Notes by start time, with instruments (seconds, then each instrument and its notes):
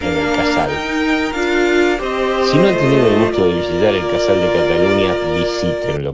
0.00 cello A#3, viola D4, violin A#4 F5
0.65 cello D#4, viola D#4, violin G5
1.32 cello D4, viola F4, violin F5
1.97 cello C4, viola G4, violin C5 D#5
2.67 cello A3, viola F4
3.32 cello A#3, violin A#4 D5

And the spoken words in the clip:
en el casal. Si no han tenido el gusto de visitar el Casal de Cataluña, visítenlo.